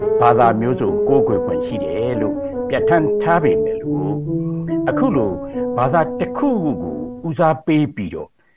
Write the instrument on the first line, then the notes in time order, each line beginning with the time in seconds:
tuba
0.00 A3
0.40 F#3
0.85 G#3
1.06 A3
1.28 B3
1.70 C#4
2.13 D4
2.33 C#4
2.53 B3
2.76 A3
2.98 G#3
3.40 A3
3.83 D3
4.26 E3
4.68 E4
4.89 D4
5.12 C#4
5.53 B3